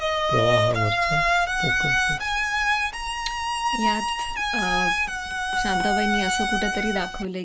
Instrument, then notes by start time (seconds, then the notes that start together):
violin
0.00 D#5
0.75 F5
1.47 F#5
2.19 G#5
2.92 A#5
4.35 G#5
5.07 F#5